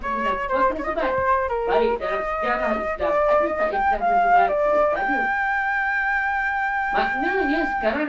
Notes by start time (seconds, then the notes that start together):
0.02 C#5
0.48 C5
0.78 C#5 D#5
1.01 C5
1.48 A#4
1.99 D#5
2.99 D5
3.46 D#5
3.71 G5
3.99 F5
4.48 D5
4.95 G5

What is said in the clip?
pezina perempuan kena sebat. Baik dalam sejarah Islam, ada tak yang pernah kena sebat? Kita kata ada. Maknanya sekarang